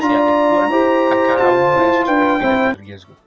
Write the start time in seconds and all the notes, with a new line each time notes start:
0.00 D4 F4 D5 A#5
0.69 E4 G4 C5
1.37 F4 A5
1.76 E4
2.06 D4 B4 G5
2.40 C4 E4 C5